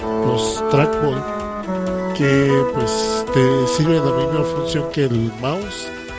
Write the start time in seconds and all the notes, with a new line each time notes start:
0.00 A2
0.54 A3
1.10 G#3
1.65 F#3
2.19 C#4
2.47 B3
2.72 A3
3.25 B3
3.82 E3